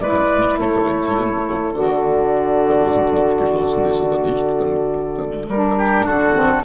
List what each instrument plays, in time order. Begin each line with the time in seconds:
0.00 bassoon G#3, saxophone E4, oboe B4, flute D5
0.56 bassoon A3, oboe A4, flute C#5
1.73 bassoon D3, saxophone F#4, flute D5
5.48 bassoon G3, saxophone D4, flute A#4
5.77 oboe G4
6.05 bassoon D3, oboe F#4, flute A4
6.33 saxophone C4